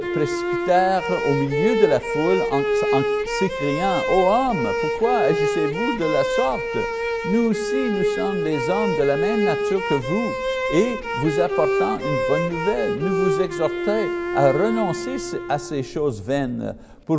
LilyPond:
\new Staff \with { instrumentName = "violin" } { \time 4/4 \tempo 4 = 120 f'2 ais'4 a'4 | ais'4 gis'4. ais'8 c''4~ | c''4 ais'4 gis'4. ais'8 | c''4 ais'2 gis'4~ |
gis'4 ais'4 gis'4. ais'8 | c''2 ais'8 gis'8 g'4 | c''4 ais'8 gis'8 g'4 f'4~ | f'1 | }